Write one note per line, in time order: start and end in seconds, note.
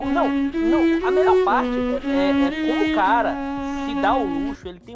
0.00 0.51 C#4
0.53 1.01 E4
1.01 1.48 F#4
1.48 1.98 B3
2.03 2.50 C#4
2.50 3.01 D#4
3.03 4.54 C#4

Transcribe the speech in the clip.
Não, não. A melhor parte é, é, é como o cara se dá o luxo, ele tem